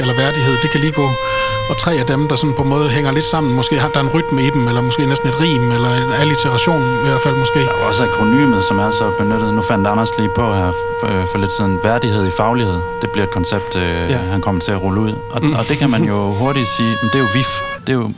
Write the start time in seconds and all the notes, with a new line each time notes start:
0.01 A#4
0.92 C5
1.89 A#4
16.43 C#5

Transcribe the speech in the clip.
eller værdighed, det kan lige gå. Og tre af dem, der sådan på en måde hænger lidt sammen, måske har der en rytme i dem, eller måske næsten et rim, eller en alliteration i hvert fald måske. Der er også akronymet, som er så benyttet. Nu fandt Anders lige på her for, for lidt siden, værdighed i faglighed. Det bliver et koncept, øh, ja. han kommer til at rulle ud. Og, mm. og det kan man jo hurtigt sige, men det er jo VIF, det er jo